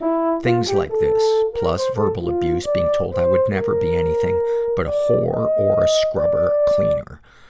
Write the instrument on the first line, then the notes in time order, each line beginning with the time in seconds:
horn
0.00 E4
0.44 F4
0.66 G4
0.89 A4
1.53 A#4
1.76 C5
1.96 A4
2.21 F4
2.64 D5
3.10 C5
3.51 A#4
4.84 D5
5.31 D#5
6.15 D5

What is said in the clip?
Things like this, plus verbal abuse, being told I would never be anything but a whore or a scrubber cleaner.